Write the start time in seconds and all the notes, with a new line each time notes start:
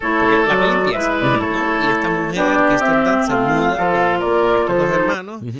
0.00 A3 E4 A4 C#5
0.45 F#3 F#4 D5
0.91 G#3 E4 B4 E5
1.20 D5
1.39 A3 A4 C#5
2.34 B3 D4 G4 D5
2.79 C4 E5
3.26 A3 F4 F5
3.77 F3 F4 A4
4.19 A#3 A#4 D5
4.65 F3 A4 C5
4.90 D#4